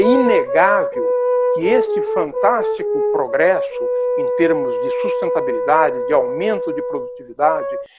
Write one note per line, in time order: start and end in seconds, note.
0.01 0.45 B4
0.45 0.91 C#5
0.93 1.62 B4
1.62 1.85 A4
1.85 2.05 G#4
2.05 2.28 A4
2.32 2.55 B4
2.55 2.77 A4
2.77 3.23 G#4
3.25 3.70 C#5
3.70 7.39 B4
7.39 7.85 C#5